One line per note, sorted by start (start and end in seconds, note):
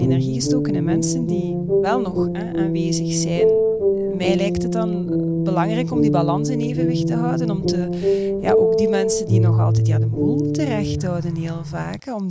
0.00 0.42 C3
0.42 0.84 D3
0.84 1.26 E3
1.26 1.67 F3
1.67 2.10 G3
2.14 2.50 F3
2.50 3.35 E3
3.37 3.80 A3
3.80 4.22 G3
4.23 5.06 F3
5.06 5.90 E3
5.92 6.74 D3
6.74 7.59 E3
7.64 8.01 F3
8.01 8.44 G3
8.46 9.27 A3
9.27 10.12 A2
10.15 11.00 D3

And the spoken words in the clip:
energie gestoken in mensen die wel nog hè, aanwezig zijn. Mij lijkt het dan belangrijk om die balans in evenwicht te houden, om te, ja, ook die mensen die nog altijd ja, de boel moeten houden heel vaak, om